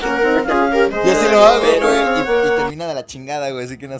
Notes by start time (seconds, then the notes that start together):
0.00 A#3 C#4 A#4 F#5
0.22 C4 D#4
0.43 C#4 F4 G#4 F5
0.71 G4 A#4
0.90 G#3 G#4 C5 D#5
1.78 C#4 C#5 F5
2.04 C4
2.24 A#3 A#4 F#5